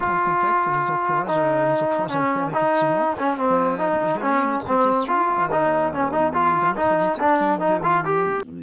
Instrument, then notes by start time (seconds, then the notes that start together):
trombone
0.00 F4
1.27 D#4
2.09 C#4
2.53 D#4
3.18 C#4
3.37 C4
3.78 D#4
4.21 C#4
4.66 C4
5.07 F4
5.51 D#4
5.93 C#4
6.12 D#4
6.33 F4
6.76 D#4
7.19 D4
7.59 D#4
7.83 F4
8.04 G4